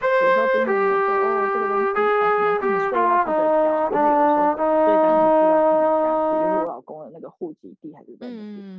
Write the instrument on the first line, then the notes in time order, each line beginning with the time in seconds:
trombone
0.01 C5
0.67 G4
1.95 G#4
2.61 G4
2.93 F4
3.26 D#4
3.93 D4
4.57 D#4